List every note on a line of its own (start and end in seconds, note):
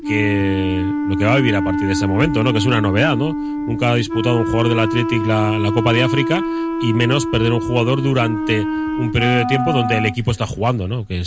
0.00 4.07 D4
4.07 8.14 E4
8.14 9.14 D#4
9.14 10.16 B3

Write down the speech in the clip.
que, lo que va a vivir a partir de ese momento, ¿no? Que es una novedad, ¿no? Nunca ha disputado un jugador del Athletic la, la Copa de África y menos perder un jugador durante un periodo de tiempo donde el equipo está jugando, ¿no? Que